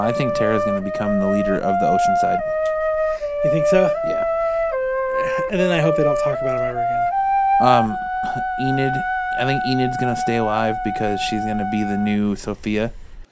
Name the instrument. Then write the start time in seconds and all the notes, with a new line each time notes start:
flute
0.00 D5
0.80 D#5
1.59 F5
2.38 D#5
3.19 D5
3.94 E5
4.71 C5
5.56 D5
6.32 E5
6.74 F5
7.10 G5
7.87 F#5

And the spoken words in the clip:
I think Tara's gonna become the leader of the Oceanside. You think so? Yeah. And then I hope they don't talk about him ever again. Um, Enid I think Enid's gonna stay alive because she's gonna be the new Sophia.